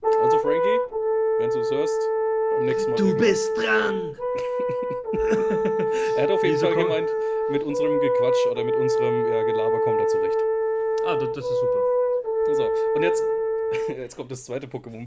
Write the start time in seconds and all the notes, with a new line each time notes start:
0.03 A4
0.43 B4
0.91 A4
4.18 B4
5.04 A4
7.69 B4
8.55 A4
11.40 B4
12.24 A4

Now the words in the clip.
Also, Frankie, wenn du es hörst, beim nächsten Mal. Du bist dran! Er hat auf jeden Wieso Fall gemeint, mit unserem Gequatsch oder mit unserem ja, Gelaber kommt er zurecht. Ah, das, das ist super. So, und jetzt, jetzt kommt das zweite Pokémon.